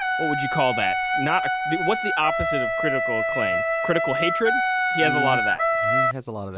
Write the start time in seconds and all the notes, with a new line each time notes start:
0.00 F#5
2.22 E5
4.44 F#5
5.58 E5